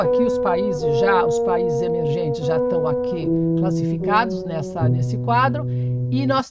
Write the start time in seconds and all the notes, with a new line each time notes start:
0.01 B3
0.80 A#3
2.40 B3
3.22 E3
3.99 F#3
4.80 B2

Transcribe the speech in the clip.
aqui, os países já, os países emergentes já estão aqui classificados nessa nesse quadro, e nós